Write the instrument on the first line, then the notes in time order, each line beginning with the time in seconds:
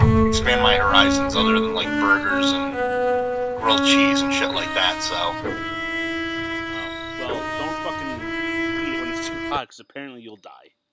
double bass
0.00 A3
0.44 B3
0.87 C#4
1.33 A3
1.83 D4
2.27 C#4
2.71 B3
3.62 C#4
4.54 D#4
5.48 E4
7.31 D#4
8.18 E4